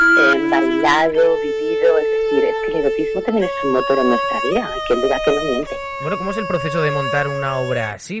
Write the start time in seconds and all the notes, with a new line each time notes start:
0.00 E4
1.14 A4
3.41 C#5
4.51 D#5
5.65 C#5